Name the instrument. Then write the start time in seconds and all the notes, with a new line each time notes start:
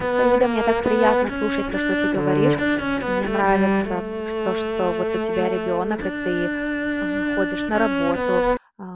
cello
0.00 B3
0.41 A#3
0.83 B3
1.29 C#4
1.73 D4
2.15 D3
2.58 D4
2.79 C#4
3.01 B3
3.26 A3
3.44 G3
3.85 A3
6.01 D4
7.72 C#4
8.15 B3